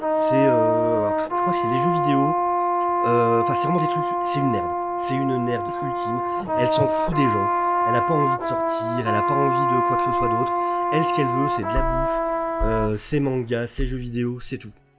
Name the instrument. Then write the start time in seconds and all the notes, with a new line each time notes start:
trombone
0.00 D#4
1.29 F4
6.46 D#4
7.12 F4
8.40 E4
9.04 F4
11.62 E4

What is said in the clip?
C'est, alors je crois que c'est les jeux vidéo. Enfin, c'est vraiment des trucs. C'est une nerd. C'est une nerd ultime. Elle s'en fout des gens. Elle a pas envie de sortir. Elle a pas envie de quoi que ce soit d'autre. Elle, ce qu'elle veut, c'est de la bouffe, euh, ses mangas, ses jeux vidéo, c'est tout.